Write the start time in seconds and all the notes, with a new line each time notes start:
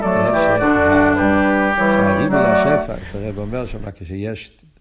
0.00 F#3 A3 A4 D5
0.32 E3 G4
0.59 D3 D4 F#4
1.15 G3 G4 B4
1.75 E3 G3 C#5
2.27 F#3 A3 F#4 D5